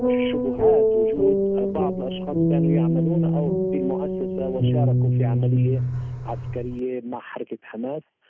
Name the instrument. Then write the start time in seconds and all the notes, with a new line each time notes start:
tuba
0.00 B3
0.58 A3
1.17 G3
1.77 F#3
2.32 E3
3.46 F#3
4.59 B2